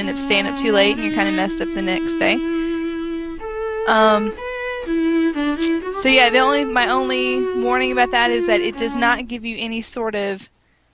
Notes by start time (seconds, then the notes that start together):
0.00 C#4
0.97 D#4
1.45 E4
3.39 A4
4.37 B4
4.86 E4
5.34 D4
5.56 E4
5.82 F#4
5.93 G4
6.07 A4
6.78 F#4
8.23 F4
8.73 C#4